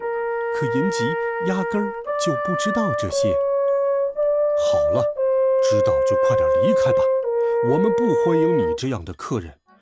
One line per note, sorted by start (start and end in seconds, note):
0.00 2.05 A#4
2.05 3.08 D5
3.09 4.12 C#5
4.15 5.16 D5
5.16 7.23 C5
7.23 8.78 A#4